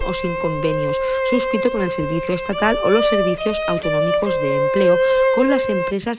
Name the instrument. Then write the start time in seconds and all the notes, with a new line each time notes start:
violin
0.00 C5
2.52 D5
3.37 D#5
3.83 D5
4.24 C5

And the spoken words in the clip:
o sin convenios, suscrito con el Servicio Estatal o los servicios autonómicos de empleo, con las empresas